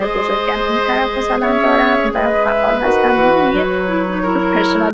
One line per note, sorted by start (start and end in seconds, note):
0.00 1.41 G#3
0.00 2.79 G#4
0.00 1.41 C5
0.00 1.39 D#5
1.39 2.11 C#4
1.39 2.12 C#5
1.39 2.10 E5
2.12 2.82 G#3
2.12 4.22 B4
2.12 2.44 D#5
2.44 2.79 E5
2.81 3.15 D#3
2.81 3.87 F#4
2.81 3.53 F#5
3.15 3.50 E3
3.52 4.91 F#3
3.52 4.91 C#5
3.87 4.05 E4
4.09 4.25 D#4
4.22 4.91 E4
4.22 4.91 A#4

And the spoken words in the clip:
بزرگم این طرف مثلا دارم این برم فعال هستم؟ می‌دونی یه رو personal